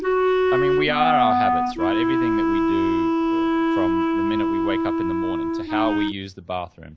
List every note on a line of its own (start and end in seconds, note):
0.00 0.85 F#4
0.85 1.72 B3
1.75 5.66 E4
5.66 6.09 D#4